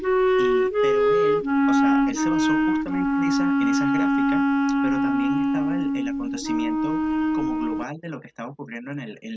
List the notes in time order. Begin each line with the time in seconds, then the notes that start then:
0.00 F#4
0.70 G#4
1.42 C#4
2.12 D#4
2.85 C#4
6.42 D#4